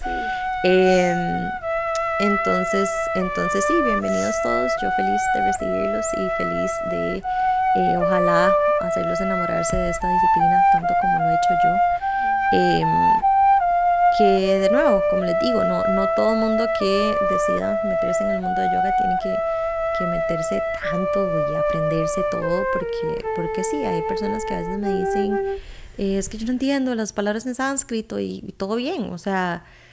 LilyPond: \new Staff \with { instrumentName = "flute" } { \time 4/4 \tempo 4 = 75 fis''2 e''2 | d''4 e''4 fis''4 e''4~ | e''4 fis''4 d''4 e''4~ | e''8 a''8 g''8 f''16 g''16 f''4 g''4 |
a''8 g''8 f''4 d''4 e''4~ | e''4 d''4 e''4 fis''4 | e''2 d''2 | c''8 ais'8 a'2 g'4 | }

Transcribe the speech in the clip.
Oh, em, entonces, entonces sí, bienvenidos todos. Yo feliz de recibirlos y feliz de eh, ojalá hacerlos enamorarse de esta disciplina tanto como lo he hecho yo. Eh, que de nuevo, como les digo, no, no todo mundo que decida meterse en el mundo de yoga tiene que, que meterse tanto y aprenderse todo, porque, porque sí, hay personas que a veces me dicen, eh, es que yo no entiendo las palabras en sánscrito y, todo bien, o sea,